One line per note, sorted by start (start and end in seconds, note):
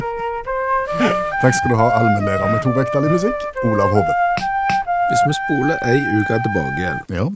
0.00 0.44 A#4
0.45 0.86 C5
0.86 1.31 D5
1.31 1.75 G5
1.76 2.19 F5
2.19 2.63 D#5
2.64 3.52 D5
3.54 3.94 C5
3.94 4.38 F5
4.39 4.83 G5
4.86 5.27 F5
5.27 7.04 G5